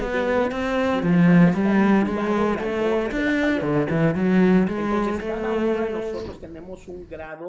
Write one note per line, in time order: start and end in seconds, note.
0.00 0.51 B3
0.51 1.02 C4
1.02 1.54 F3
1.54 2.06 G3
2.06 2.58 G#3
2.58 3.10 A3
3.11 3.61 D4
3.61 3.87 D3
3.90 4.15 E3
4.15 4.67 F#3
4.67 5.19 G#3
5.20 6.25 A3